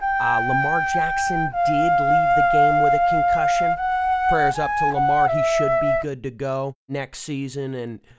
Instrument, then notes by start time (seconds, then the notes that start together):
flute
0.00 G5
1.52 F5
3.76 F#5
4.54 G#5
4.94 F#5
5.28 E5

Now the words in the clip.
Uh, Lamar Jackson did leave the game with a concussion. Prayers up to Lamar. He should be good to go next season and